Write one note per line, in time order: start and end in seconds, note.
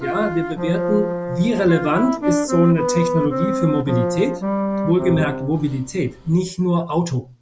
0.00 0.55 F4
0.56 1.66 F3
1.66 1.92 F4
1.92 2.20 E4
2.20 2.47 D4
2.47 2.74 C4
2.75 3.29 B3
3.29 3.84 C4
3.86 4.40 F3
4.40 4.95 G3
4.95 5.50 C3